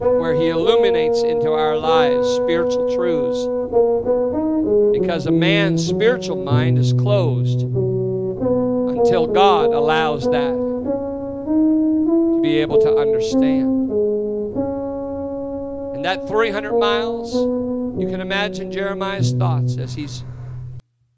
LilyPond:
\new Staff \with { instrumentName = "tuba" } { \time 4/4 \tempo 4 = 97 b4 ais2 b4~ | b2 ais8 b8 dis'8 gis8 | fis8 e4 fis4 b,4.~ | b,8 fis4 b4 ais8 gis8 ais8~ |
ais8 b4 cis'4 dis'4 e'8~ | e'8 a4 c'4 gis4 cis'8~ | cis'2. ais4 | b4 fis2 b,4 | }